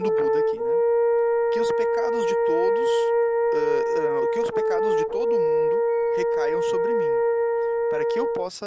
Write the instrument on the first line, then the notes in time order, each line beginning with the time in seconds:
horn
0.00 A4
0.57 A#4
4.52 A4
5.10 A#4